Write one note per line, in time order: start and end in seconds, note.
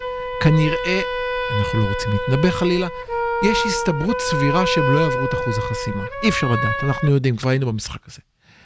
0.00 3.05 B4
3.07 4.07 A#4
4.07 6.10 B4
6.10 7.10 C#5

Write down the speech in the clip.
כנראה, אנחנו לא רוצים להתנבא חלילה, יש הסתברות סבירה שהם לא יעברו את אחוז החסימה. אי אפשר לדעת, אנחנו יודעים, כבר היינו במשחק הזה.